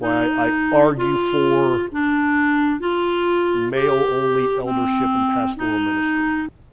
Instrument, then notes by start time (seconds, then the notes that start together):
clarinet
0.00 D#4
0.96 F4
1.91 D4
2.80 F4
3.73 G4
4.63 C4
5.56 D#4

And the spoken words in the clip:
why I, I argue for male only eldership and pastoral ministry,